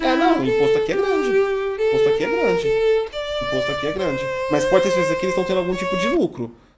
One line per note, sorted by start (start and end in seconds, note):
0.00 0.44 E4
0.45 0.89 A4
0.91 1.78 G4
1.78 2.19 A4
2.19 2.62 A#4
2.62 3.07 A4
3.12 3.97 D5
3.97 5.72 C5
5.72 6.16 C#5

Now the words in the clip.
É, não, o imposto aqui é grande. O imposto aqui é grande. O imposto aqui é grande. Mas pode ter certeza que eles estão tendo algum tipo de lucro